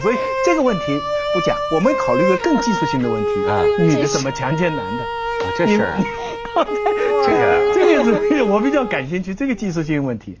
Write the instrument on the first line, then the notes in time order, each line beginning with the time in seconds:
violin
0.00 C5
0.65 D5
1.83 C5
2.39 A#4
3.02 G#4
4.25 A#4
6.64 G#4